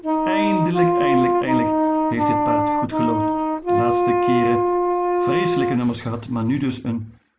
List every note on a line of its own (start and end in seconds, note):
0.00 0.71 D#4
0.71 1.43 F4
1.43 2.14 D#4
2.14 2.86 D4
2.87 3.59 D#4
3.61 5.78 F4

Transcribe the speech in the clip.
Eindelijk, eindelijk, eindelijk heeft dit paard goed gelood. De laatste keren vreselijke nummers gehad, maar nu dus een